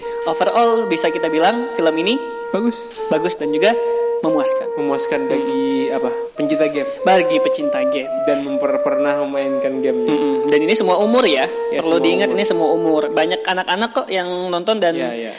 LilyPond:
\new Staff \with { instrumentName = "horn" } { \time 4/4 \tempo 4 = 142 ais'1~ | ais'2. a'4 | ais'2 c''4 ais'4~ | ais'2. dis''4 |
cis''8 c''4. d''4 e''4 | d''2 cis''4 a'4~ | a'2 d''8 c''8 ais'4 | a'1 | }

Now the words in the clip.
overall bisa kita bilang film ini Bagus. bagus dan juga memuaskan Memuaskan bagi apa? Pencinta game bagi pecinta game. dan memper pernah memainkan gamenya. Mm-mm. Dan ini semua umur ya, Ya, perlu diingat umur. ini semua umur. Banyak anak-anak kok yang nonton dan, Iya, iya.